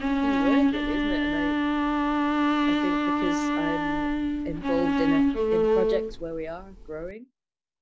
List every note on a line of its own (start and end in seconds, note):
0.00 0.72 C#4
0.72 4.61 D4
4.61 5.35 C#4
5.35 6.09 A3